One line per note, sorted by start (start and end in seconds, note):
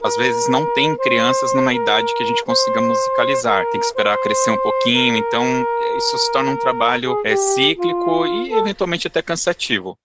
0.00 0.97 A#4
0.97 1.70 C5
1.70 2.44 A#4
2.47 3.43 C5
3.43 3.92 A#4
3.94 4.91 C5
4.91 7.00 A#4
7.01 7.24 G#4
7.24 7.73 G4
7.73 8.47 F4
8.47 8.72 A4